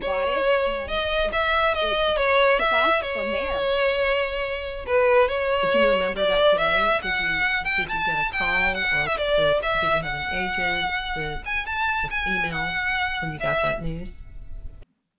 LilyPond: \new Staff \with { instrumentName = "violin" } { \time 4/4 \tempo 4 = 139 cis''2 dis''4 e''4 | dis''4 cis''4 e''4 cis''4~ | cis''2.~ cis''16 b'8.~ | b'16 cis''2 d''4 e''8.~ |
e''16 fis''4. g''8 a''4 g''8.~ | g''16 fis''8. e''16 d''4 e''4 fis''8.~ | fis''2~ fis''8 gis''8 a''4 | gis''4 fis''2 e''4 | }